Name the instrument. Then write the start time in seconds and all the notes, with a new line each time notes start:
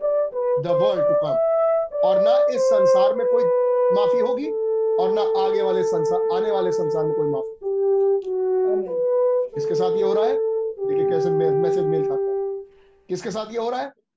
horn
0.00 D5
0.32 B4
0.66 C5
0.94 D5
1.25 E5
1.91 D5
2.54 C5
3.14 B4
4.42 A4
7.61 G4
8.22 F#4
8.86 B4
9.53 A4
10.77 G4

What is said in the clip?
द वर्ल्ड टू कम और ना इस संसार में कोई माफ़ी होगी और ना आगे वाले संसार आने वाले संसार में कोई माफ़ी Amen. किसके साथ ये हो रहा है? देखिए कैसे मैसेज मेल खाता है। किसके साथ ये हो रहा है?